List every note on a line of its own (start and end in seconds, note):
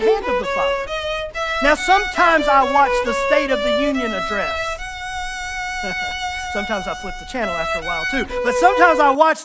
0.00 0.20 A4
0.22 0.43 B4
0.43 0.86 C#5
0.87 1.30 D#5
1.34 1.75 E5
1.75 2.14 F#5
2.14 2.36 E5
2.37 2.59 D5
2.61 2.83 C#5
2.83 3.05 B4
3.05 3.48 C#5
3.48 3.92 D5
3.94 4.78 E5
4.78 7.39 F#5
7.42 7.81 E5
7.81 8.25 F#5
8.29 9.15 B4